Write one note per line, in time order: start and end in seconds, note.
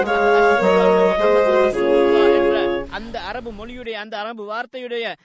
0.00 0.56 G#3
0.00 1.18 C#5
0.00 0.61 F5
0.06 0.58 G#4
0.58 1.16 F#3
0.58 1.14 A#4
0.58 1.73 D#5
1.17 1.71 G#3
1.17 1.45 G#4
1.17 1.72 C5
1.45 1.72 F#4
1.71 2.83 C#3
1.71 2.85 F4
1.71 2.84 G#4
1.71 2.86 C#5